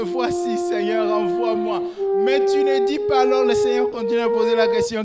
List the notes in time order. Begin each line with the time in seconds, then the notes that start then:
0.00 F4
1.96 G4
2.92 G#4
3.92 A#4